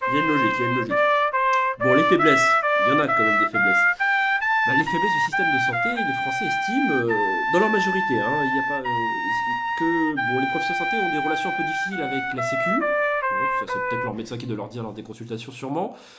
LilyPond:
\new Staff \with { instrumentName = "trumpet" } { \time 4/4 \tempo 4 = 136 c''2 d''4 c''4 | d''4 e''4 d''4 e''4 | f''4 g''4 a''4 ais''4 | g''4 f''8 g''2~ g''8 |
a''1 | ais''2. g''4~ | g''2. fis''4 | e''4 d''4 c''4 b'4 | }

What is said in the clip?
Il y a une logique, il y a une logique. Bon, les faiblesses, il y en a quand même des faiblesses. Bah, les faiblesses du système de santé, les Français estiment, euh, dans leur majorité, hein, il y a pas euh, que bon, les professionnels de santé ont des relations un peu difficiles avec la Sécu. Bon, ça c'est peut-être leur médecin qui doit leur dire lors des consultations sûrement,